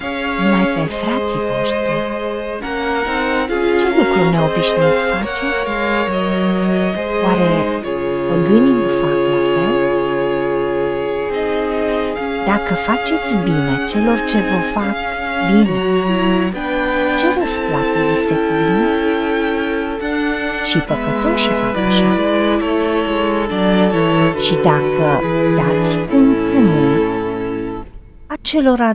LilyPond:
<<
  \new Staff \with { instrumentName = "violin" } { \time 4/4 \tempo 4 = 69 f''4 dis''2 fis''4 | f''4 dis''8 f''8 fis''8 f''8 dis''4~ | dis''4 cis''2.~ | cis''4 dis''4 f''4. fis''8 |
gis''4 f''4 ais''4 g''4 | a''4 g''2 fis''4 | e''4 d''4 cis''4 d''8 cis''8 | b'2 a'2 | }
  \new Staff \with { instrumentName = "violin" } { \time 4/4 cis''4 c''2 ais'4 | gis'8 ais'8 c''4 cis''2 | c''4 gis'2.~ | gis'1~ |
gis'2 cis''4 b'4 | a'1 | b'2 a'2~ | a'4 gis'4 e'2 | }
  \new Staff \with { instrumentName = "viola" } { \time 4/4 gis'2. cis'8 dis'8 | f'8 fis'8 gis'4 ais'2 | gis'8 dis'8 f'2.~ | f'4 dis'4 cis'2 |
dis'4 cis'4 fis'8 e'8 d'4 | e'2. d'4 | b4 e'2 d'8 e'8 | fis'4 e'8 d'8 cis'2 | }
  \new Staff \with { instrumentName = "cello" } { \time 4/4 cis'4 gis2 ais8 c'8 | cis'4 c'4 ais8 gis8 fis4 | gis4 cis2.~ | cis4 c'4 cis'2 |
c'4 cis'4 fis4 b4 | c'4 cis'2 d'4 | gis4 fis8 gis8 a8 gis8 fis8 e8 | d4 e4 a,2 | }
>>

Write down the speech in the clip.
numai pe frații voștri, ce lucru neobișnuit faceți? Oare păgânii nu fac la fel? Dacă faceți bine celor ce vă fac bine, ce răsplată vi se cuvine? Și păcătoșii fac așa. Și dacă dați cu împrumut acelora